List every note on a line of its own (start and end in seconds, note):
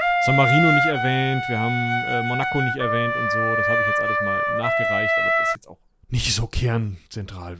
0.00 0.92 F5
0.93 2.77 F#5
2.79 4.62 D5
4.62 5.54 E5